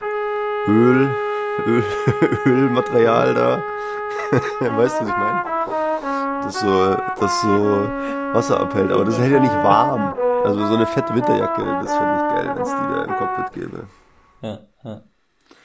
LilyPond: \new Staff \with { instrumentName = "trombone" } { \time 4/4 \tempo 4 = 142 gis'1~ | gis'1~ | gis'2. cis'8 dis'8 | f'4 e'8 dis'8. cis'4~ cis'16 fis'8~ |
fis'4 f'4 cis'2~ | cis'2 d'4. cis'8 | b4 e'4. d'8 e'8 cis'8 | d'4. cis'16 b16 cis'4 fis'4 | }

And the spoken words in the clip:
Öl, Öl, Ölmaterial da. weißt du, was ich meine? Das so, das so Wasser abhält, aber das hält ja nicht warm. Also so eine fette Winterjacke, das fände ich geil, wenn es die da im Cockpit gäbe. Ja, ja.